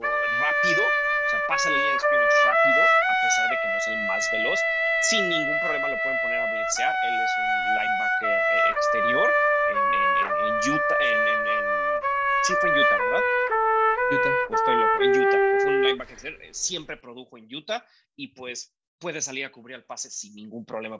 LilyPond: \new Staff \with { instrumentName = "trumpet" } { \time 4/4 \tempo 4 = 120 d''2. cis''4 | d''4 e''4 fis''4 e''4~ | e''1~ | e''4. fis''2~ fis''8~ |
fis''8 e''4 d''2 cis''8~ | cis''8 d''2.~ d''8 | cis''4 d''4 b'4 a'4 | b'4 a'4 g'2 | }